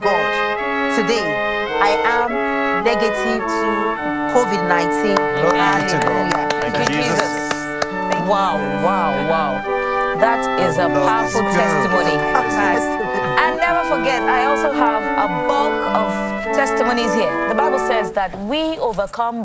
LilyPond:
<<
  \new Staff \with { instrumentName = "trumpet" } { \time 4/4 \tempo 4 = 106 dis''4 e''4 dis''4 fis''4 | e''4 dis''4 cis''4 fis''4~ | fis''1~ | fis''2 a''4 g''4~ |
g''2 a''2 | ais''4 a''2. | g''2 fis''2 | e''2 d''2 | }
  \new Staff \with { instrumentName = "oboe" } { \time 4/4 c''4 cis''4 c''2 | cis''4 b'4 a'2~ | a'1~ | a'2. b'4~ |
b'4 d''4 e''4 d''4~ | d''2. dis''4 | b'4 cis''4 a'4 b'4~ | b'4 a'4. gis'8 a'4 | }
  \new Staff \with { instrumentName = "saxophone" } { \time 4/4 gis'2. a'4 | gis'4. fis'8 e'4 d'4~ | d'1~ | d'1~ |
d'4 g'2 fis'4 | g'4 fis'2. | e'2 d'2~ | d'4 cis'4 d'8 e'8 fis'4 | }
  \new Staff \with { instrumentName = "bassoon" } { \time 4/4 gis4 cis'4 gis4 dis4 | cis'4 gis4 a4 d4~ | d1~ | d2 fis4 g4~ |
g4 b4 c'4 d'4 | g4 d4 d'4 b4 | e'8 e8 a4 d'8 cis'8 b8 a8 | g4 a4 b4 a4 | }
>>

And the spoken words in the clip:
God. Today, I am negative to COVID 19. Glory be to God. Thank you, Jesus. Thank Wow, Jesus. wow, wow. That is Our a Lord powerful good. testimony. And never forget, I also have a bulk of testimonies here. The Bible says that we overcome